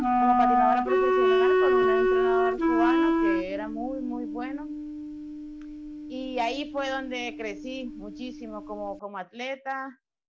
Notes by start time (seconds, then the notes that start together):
0.00 B3
0.85 F#4
2.57 E4
3.42 D4